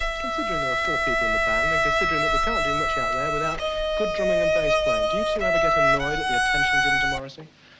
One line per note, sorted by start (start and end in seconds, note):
0.00 3.57 E5
3.58 5.38 D#5
5.40 5.99 E5
5.99 7.19 F#5